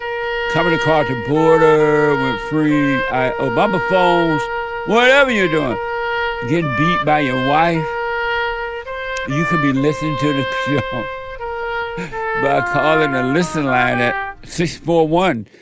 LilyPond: \new Staff \with { instrumentName = "oboe" } { \time 4/4 \tempo 4 = 134 ais'2. a'4 | ais'2 c''4 ais'4~ | ais'2.~ ais'8. c''16~ | c''8. ais'2 d''4 c''16~ |
c''4~ c''16 ais'2~ ais'8 c''16~ | c''8. d''4 c''2~ c''16~ | c''4. ais'4. a'4 | f'2 dis'8 f'8 g'4 | }